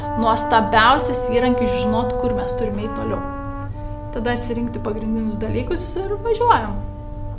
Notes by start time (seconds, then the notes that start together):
0.00 D4
0.93 B3
2.78 C#4
3.70 D4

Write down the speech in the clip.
nuostabiausias įrankis žinot, kur mes turime eiti toliau. Tada atsirinkti pagrindinius dalykus ir važiuojam.